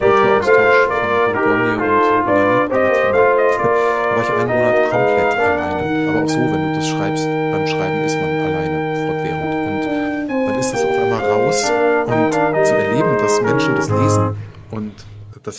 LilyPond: <<
  \new Staff \with { instrumentName = "trumpet" } { \time 4/4 \tempo 4 = 134 d''4 f''4 d''4 ais'4 | c''4 d''4 dis''4 f''8 dis''8 | d''2 dis''4 f''4~ | f''8 fis''4. g''2~ |
g''1~ | g''2. gis''4 | g''4 f''2 g''8 f''8 | dis''4 c''4 ais'4 gis'4 | }
  \new Staff \with { instrumentName = "horn" } { \time 4/4 ais'4 c''4 ais'2 | a'4 b'4 c''2 | ais'4. gis'8 fis'4 b'4 | ais'1~ |
ais'1~ | ais'2. c''4 | g'4 c''4 ais'2~ | ais'4. gis'4 g'8 dis'4 | }
  \new Staff \with { instrumentName = "trombone" } { \time 4/4 g'4 f'2 g'4 | f'2 g'4 f'4~ | f'2 dis'2 | d'4 dis'2.~ |
dis'1~ | dis'1~ | dis'2 d'4 dis'8 d'8 | dis'2 cis'4 c'4 | }
  \new Staff \with { instrumentName = "tuba" } { \time 4/4 g4 a4 ais4 dis'4~ | dis'4 d'4 c'8 ais8 a4 | ais2 b8 ais8 gis4 | ais4 dis2.~ |
dis1~ | dis4 dis'4 d'4 c'4 | ais4 gis4 ais4 dis4 | g4 gis4 dis4 gis,4 | }
>>